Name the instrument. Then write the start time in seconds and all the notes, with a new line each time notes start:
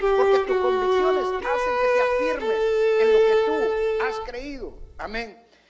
violin
0.00 G4
0.47 F#4
1.42 B4
2.39 A4